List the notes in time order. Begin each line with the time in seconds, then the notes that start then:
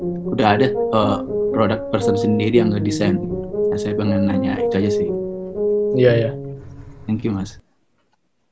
0.00 F3
0.24 F#3
0.49 G#3
0.74 A#3
1.00 C4
1.28 G#3
1.51 C#4
1.99 A#3
2.54 F3
2.76 D#3
3.03 F3
3.30 F#3
3.52 G#3
4.05 C#4
4.28 C4
4.56 A#3
4.80 G#3
5.07 F#3
5.55 G#3
6.07 C#3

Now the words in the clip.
udah ada uh, produk person sendiri yang ngedesain. Nah, saya pengen nanya itu aja sih. Iya, yeah, iya. Yeah. Thank you, Mas.